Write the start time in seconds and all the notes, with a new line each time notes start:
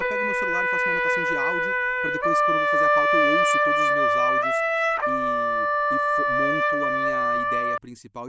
0.00 B4
2.21 D5
4.42 E5
5.01 D5